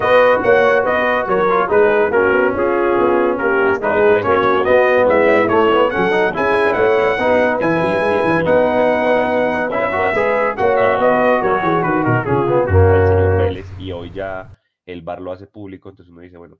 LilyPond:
<<
  \new Staff \with { instrumentName = "trumpet" } { \time 4/4 \tempo 4 = 142 dis''4 fis''4 dis''4 cis''4 | b'4 ais'4 gis'2 | ais'4 b'4 cis''4 dis''4 | e''4 cis''4 fis''4 gis''4 |
fis''2 gis''2 | fis''2. e''4~ | e''4 fis''8 e''8 dis''4 cis''4 | b'8 ais'8 gis'4 fis'2 | }
  \new Staff \with { instrumentName = "horn" } { \time 4/4 b'4 cis''4 b'4 ais'4 | gis'4 fis'4 f'2 | g'4 gis'4 fis'2 | e'2 a'4 gis'4 |
cis''4 b'2.~ | b'2.~ b'8 ais'8 | b'4 cis''4 b'4 ais'8 gis'8 | fis'8 dis'8 f'4 cis'2 | }
  \new Staff \with { instrumentName = "trombone" } { \time 4/4 fis'2.~ fis'8 f'8 | dis'4 cis'2.~ | cis'4 dis'4 cis'4 b4~ | b4 a8 b8 cis'8 dis'8 e'4~ |
e'4 dis'4 e'2 | dis'2. e'8 fis'8 | gis'4 fis'2.~ | fis'4 cis'8 b8 ais2 | }
  \new Staff \with { instrumentName = "tuba" } { \time 4/4 b4 ais4 b4 fis4 | gis4 ais8 b8 cis'4 b4 | ais4 gis4 ais4 b4 | gis4 a4 fis4 cis'4 |
a4 b4 e8 fis8 gis8 e8 | b2. cis'4 | gis4 ais4 b4 fis8 e8 | dis8 b,8 cis4 fis,2 | }
>>